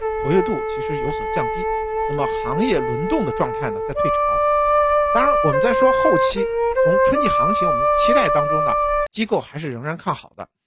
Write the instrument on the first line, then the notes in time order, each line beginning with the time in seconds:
flute
0.00 A4
3.95 D5
5.52 C5
6.34 A#4
6.75 C5
7.12 D5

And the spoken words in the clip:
活跃度其实有所降低。那么行业轮动的状态呢在退潮。当然，我们在说后期从春季行情我们期待当中呢。机构还是仍然看好的，